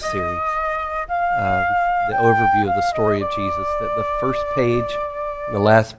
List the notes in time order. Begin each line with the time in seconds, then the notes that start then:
0.01 D#5
1.08 F5
2.11 G5
2.66 F5
2.92 D#5
3.19 D5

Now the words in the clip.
series, um, the overview of the story of Jesus, that the first page and the last